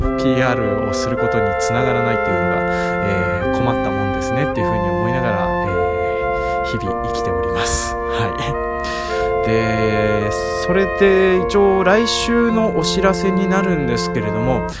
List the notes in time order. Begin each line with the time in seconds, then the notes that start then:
0.00 C4 G4 C5 E5
0.62 B3
1.16 A3 A4 F5
1.74 G#3
2.27 F3
3.40 C4 G4 G5
4.54 F3 F4 A5
5.67 A3 F5
6.82 A#3 A#4 D5
8.53 D#5
9.06 A3 C5 F5
10.21 D#5
11.31 A#4 C#5
11.37 A#3
12.47 F3 A4 C5
14.17 D#4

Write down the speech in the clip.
PR をすることにつながらないっていうのが、えー、困ったもんですねっていうふうに思いながら、えー、日々生きております。はい。でそれで一応来週のお知らせになるんですけれども